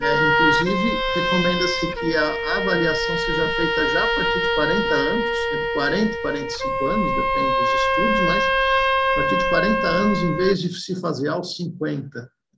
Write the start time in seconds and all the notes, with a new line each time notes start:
0.01 A#4
0.65 C5
1.96 A#4
6.59 C5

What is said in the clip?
É, inclusive recomenda-se que a, avaliação seja feita já a partir de 40 anos, entre 40 e 45 anos, depende dos estudos, mas a partir de 40 anos, em vez de se fazer aos 50,